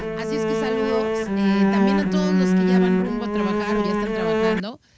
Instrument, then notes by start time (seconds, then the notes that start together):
cello
0.00 A3
1.26 G3
2.04 F#3
3.05 G#3
4.06 A3